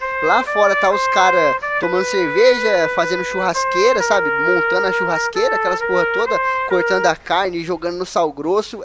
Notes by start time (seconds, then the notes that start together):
0.00 C5
0.46 D5
0.91 C5
1.61 D5
1.82 B4
3.54 C5
3.99 A#4
5.34 A4
5.79 A#4
6.25 C5
6.69 A#4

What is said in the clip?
Lá fora tá os caras tomando cerveja, fazendo churrasqueira, sabe? Montando a churrasqueira, aquelas porra toda, cortando a carne, jogando no sal grosso.